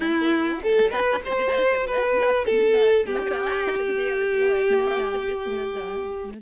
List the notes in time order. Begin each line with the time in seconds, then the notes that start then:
0.00 E4
0.63 A4
0.90 B4
1.25 C5
1.86 B4
2.45 A4
3.05 G4